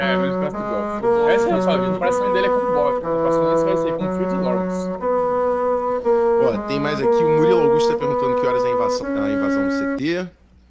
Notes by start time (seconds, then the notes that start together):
0.00 F#3
0.52 G#3
1.01 A#3
1.49 F#3
2.00 B3
3.02 E3
3.98 F#3
5.00 B3
6.03 A#3
6.51 G#3
7.01 A#3
7.99 B3
9.01 C#4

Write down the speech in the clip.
É, menos classe do Goff. O Goff Essa é a comparação primeiro. dele é com o Goff. A comparação dele vai ser com o Fields e Lawrence. Ó, tem mais aqui, o Murilo Augusto tá perguntando que horas é a invasão, a invasão do CT.